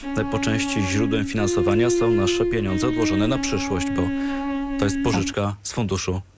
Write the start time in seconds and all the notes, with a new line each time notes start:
0.02 C#4
1.37 F4
2.66 D#4
3.33 C#4